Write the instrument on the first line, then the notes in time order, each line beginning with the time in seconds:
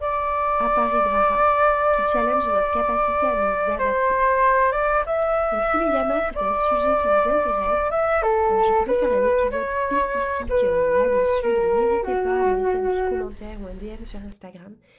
flute
0.00 D5
3.78 C5
4.72 D5
5.06 E5
6.34 D5
7.90 E5
8.22 A4
8.87 B4
9.50 C#5
10.49 B4
11.42 A#4
12.03 F#4